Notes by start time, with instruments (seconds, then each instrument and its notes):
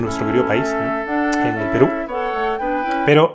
0.00 bassoon A2, clarinet C#4, oboe E4, flute A4
0.51 bassoon A3, oboe A4, flute E5
1.05 bassoon D4, clarinet D4, flute F#5
1.54 bassoon C#4, clarinet E4, flute E5
2.06 bassoon B3, clarinet A4, oboe C#5, flute F#5
2.32 bassoon A3
2.58 bassoon B3, clarinet D4, oboe B4, flute G5
2.82 bassoon C#4, clarinet E4